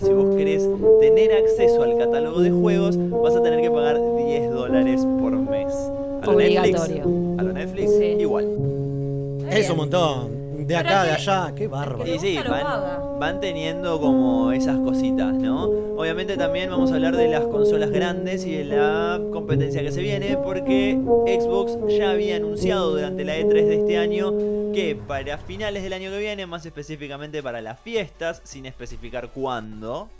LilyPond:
\new Staff \with { instrumentName = "tuba" } { \time 4/4 \tempo 4 = 77 g4 a4 ais4 f4 | ais2 c'4 cis'4 | gis8 fis8 f8 fis8 gis4 cis4~ | cis1 |
cis'2 c'2 | gis4 cis'8 c'8 ais8 gis8 fis4 | gis4 cis4 cis'8 c'8 ais4 | gis4 fis4 gis2 | }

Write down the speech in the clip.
Si vos querés tener acceso al catálogo de juegos, vas a tener que pagar 10 dólares por mes. A lo Obligatorio. Netflix, a lo Netflix, Sí. igual. Es un montón. De Pero acá, que- de allá. Qué bárbaro. sí, lo van, van teniendo como esas cositas, ¿no? Obviamente también vamos a hablar de las consolas grandes y de la competencia que se viene, porque Xbox ya había anunciado durante la E3 de este año que para finales del año que viene, más específicamente para las fiestas, sin especificar cuándo,